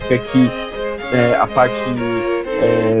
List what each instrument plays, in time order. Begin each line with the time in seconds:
0.00 cello G#3, viola G#4, violin C5 D#5
0.25 cello A#3, violin C#5
0.45 cello C4
0.51 violin D#5
0.74 cello G#3, violin C5
0.97 cello C#4, violin C#5 F5
1.47 cello G#3, violin C5 D#5
1.71 viola G4
1.94 cello A#3, viola F4, violin A#4 C#5
2.44 cello C4, viola D#4, violin A4 C5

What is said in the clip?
quer que é, a parte é,